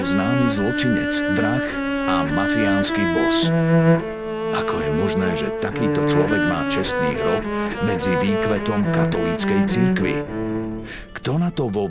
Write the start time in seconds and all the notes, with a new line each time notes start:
0.00 C#4
0.55 D4
1.71 C#4
2.29 D4
2.87 E4
3.42 E3
3.99 A3
5.71 D3
6.28 D4
6.54 C#4
6.87 B3
7.14 A3
7.43 G#3
7.72 A#3
7.99 B3
8.26 A3
8.58 G#3
8.84 E3
9.14 A3
9.39 G3
9.70 F#3
10.00 D3
10.27 A2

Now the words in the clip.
známy zločinec, vrah a mafiánsky bos. Ako je možné, že takýto človek má čestný hrob medzi výkvetom katolíckej cirkvy? Kto na to vo